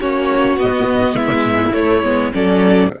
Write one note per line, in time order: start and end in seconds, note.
0.00 0.57 A#3
0.00 0.59 C#4
0.00 1.16 F#4
0.00 0.59 C#5
0.57 1.12 B3
0.57 1.73 B3
0.57 1.15 D#5
1.12 1.71 G#3
1.12 2.33 E4
1.12 1.73 E5
1.73 2.02 A3
1.73 2.31 C#5
2.02 2.31 G#3
2.02 2.32 B3
2.32 2.90 F#3
2.32 2.90 C#4
2.32 2.90 A4
2.32 2.90 D5